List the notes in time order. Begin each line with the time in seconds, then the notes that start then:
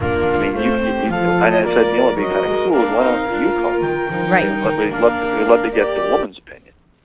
0.00 A#3 D4 F4 A#4
0.54 A3 C4 C5
0.84 G4
1.07 F3 F4 A4 F5
1.49 D#5
1.62 A#3 A#4 D5
2.15 F#3 F#4 D#5
2.47 G#3
2.71 A#3 D4 F5
2.99 C4 D#4
3.28 D4 F4
3.56 A#3
3.81 D#3 G5
4.10 F3 D#4
4.37 G3
4.63 D#3
4.88 A#3 D4 F5
5.72 G4 D5